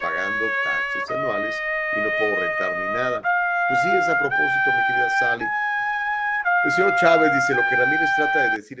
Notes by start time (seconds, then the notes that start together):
0.00 C#5
1.08 D#5
3.23 F5
4.30 G5
5.38 G#5
6.44 F5
7.51 G5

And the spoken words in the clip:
pagando taxes anuales y no puedo rentar ni nada. Pues sí, es a propósito, mi querida Sally. El señor Chávez dice, lo que Ramírez trata de decir